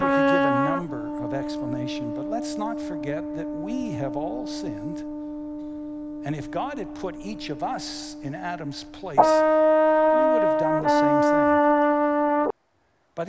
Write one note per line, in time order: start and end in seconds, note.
0.00 0.81 C#4
0.81 9.15 D4
9.18 10.83 D#4
10.83 12.49 D4